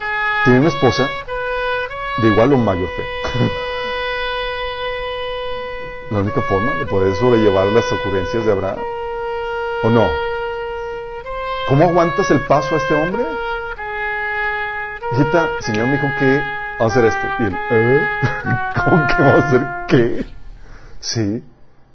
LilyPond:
\new Staff \with { instrumentName = "oboe" } { \time 4/4 \tempo 4 = 96 gis'4 cis''4 b'4 cis''4 | b'1~ | b'2 cis''4 b'4~ | b'2 ais'2~ |
ais'2 c''4 cis''4 | c''4 ais'4 gis'2 | ais'4 gis'2 g'4 | gis'4. fis'8 f'2 | }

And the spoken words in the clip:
tiene una esposa de igual o mayor fe. la única forma de poder sobrellevar las ocurrencias de Abraham. ¿O no? ¿Cómo aguantas el paso a este hombre? Hijita, Señor me dijo que va a hacer esto. Y él, ¿eh? ¿Cómo que va a hacer qué? Sí.